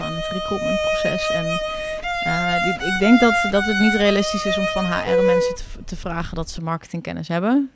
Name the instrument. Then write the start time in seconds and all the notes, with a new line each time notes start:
violin
0.00 D#5
2.02 F5
2.79 F#5
3.01 F5
3.53 F#5
4.04 D#5
5.06 B4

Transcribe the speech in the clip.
aan het recruitmentproces. En eh, ik denk dat, dat het niet realistisch is om van HR-mensen te, te vragen dat ze marketingkennis hebben.